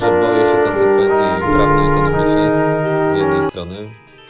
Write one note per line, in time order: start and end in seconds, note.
0.00 0.33 A#3
0.00 1.05 D4
0.00 0.70 F4
0.00 3.49 A#4
0.33 0.69 A3
0.72 1.43 G3
0.72 1.42 G4
1.09 1.40 D#4
1.40 2.15 D3
1.40 2.11 F4
1.40 2.82 G#4
2.12 3.49 D#3
2.12 3.17 D#4
2.82 3.49 G4
3.19 3.49 C#4